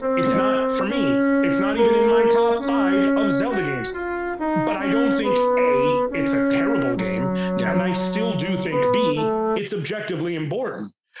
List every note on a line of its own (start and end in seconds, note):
0.00 0.87 C4
0.88 1.75 C#4
1.75 2.58 A#3
2.58 3.45 C#4
3.49 3.93 F#4
3.93 4.36 F4
4.39 4.79 D#4
4.79 5.22 C#4
5.22 6.09 B3
6.09 6.96 C#4
6.96 8.69 F#3
8.69 9.13 B3
9.15 9.58 A3